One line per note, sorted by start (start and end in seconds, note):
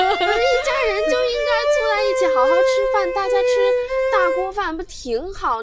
0.00 0.65 F5
0.65 1.30 D#5
1.33 1.95 D5
1.95 3.23 C5
3.23 3.87 B4
3.87 4.52 C5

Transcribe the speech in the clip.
家人就应该坐在一起好好吃饭，大家吃大锅饭不挺好？